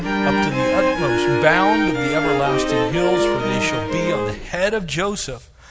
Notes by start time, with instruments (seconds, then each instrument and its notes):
0.00 cello G3, viola D4, violin A#4 G5
0.49 cello C4, viola D#4, violin C5 G#5
0.96 cello D4, viola F4, violin A#4
1.47 cello D#4, viola D#4, violin G5
1.94 cello A#3, viola D4, violin F5
2.21 violin G#4
2.41 cello C4, viola D#4, violin G4 D#5
2.68 violin A4
2.91 cello A#3, viola F4, violin A#4 D5
3.17 cello G#3
3.39 cello G3, viola D#4, violin D#5
3.64 cello D#3
3.88 cello G#3, violin C5
4.11 violin G#4